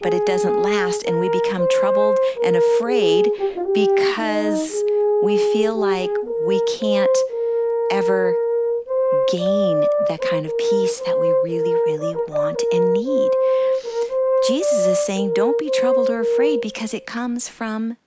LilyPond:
\new Staff \with { instrumentName = "horn" } { \time 4/4 \tempo 4 = 115 gis'2 ais'4 c''4~ | c''8 ais'4 gis'4 g'16 f'16 g'4 | dis'4 gis'2 g'8 gis'8 | ais'4 c''4 ais'2~ |
ais'4 c''4 d''4. c''8 | ais'4 c''4 ais'4 d''16 ais'16 d''8 | ais'4 c''4. ais'8 c''4 | d''4 ais'4 c''4 ais'4 | }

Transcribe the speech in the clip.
but it doesn't last, and we become troubled and afraid because we feel like we can't ever gain that kind of peace that we really, really want and need. Jesus is saying, Don't be troubled or afraid because it comes from